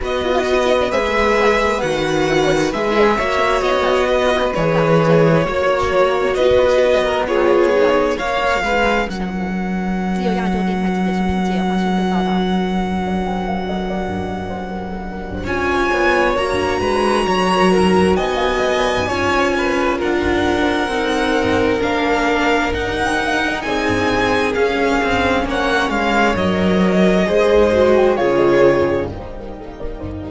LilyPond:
<<
  \new Staff \with { instrumentName = "violin" } { \time 4/4 \tempo 4 = 66 dis''4 e''4 fis''4 e''4 | dis''4 cis''2 dis''4 | cis''4 f''4 fis''2~ | fis''1~ |
fis''4 gis''4 ais''2 | gis''2 fis''2 | f''4 fis''4 gis''4 f''4 | fis''8 f''8 dis''2 cis''4 | }
  \new Staff \with { instrumentName = "violin" } { \time 4/4 b'2.~ b'8 cis''8~ | cis''8 b'4. cis''4 b'8. ais'16 | gis'4 cis''8 b'8 ais'2~ | ais'1~ |
ais'4 cis''4. b'8 cis''8 ais'8 | dis''4 cis''8 b'8 ais'2~ | ais'2 gis'2 | cis''2 c''4 gis'4 | }
  \new Staff \with { instrumentName = "viola" } { \time 4/4 fis'4 gis'4 fis'4 gis'8 fis'8~ | fis'4 gis'4 fis'2 | f'8 dis'8 cis'2.~ | cis'1~ |
cis'4 f'4 fis'2~ | fis'4 f'2 dis'4 | d'4 dis'2 cis'4~ | cis'4 ais'4 gis'8 fis'8 f'4 | }
  \new Staff \with { instrumentName = "cello" } { \time 4/4 b4 gis4 dis4 gis8 ais8 | b4 e4 ais4 b4~ | b4 ais8 gis8 fis2~ | fis1~ |
fis4 cis'8 b8 ais8 gis8 fis4 | b4 cis'4 d'4 c'4 | ais4 dis'4 c'4 cis'8 c'8 | ais8 gis8 fis4 gis4 cis4 | }
>>